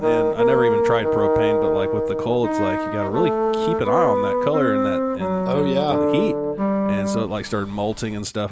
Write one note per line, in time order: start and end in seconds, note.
0.00 0.34 D#3
0.36 1.01 A#3
1.01 2.39 D#3
2.42 3.11 D#4
3.13 3.82 A3
3.82 4.51 B3
4.51 5.18 C4
5.18 5.87 F#3
5.87 6.56 D3
6.56 7.25 G3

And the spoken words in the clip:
And I never even tried propane, but like with the coal, it's like you got to really keep an eye on that color and that and Oh, and- yeah. and the heat. And so it like started molting and stuff.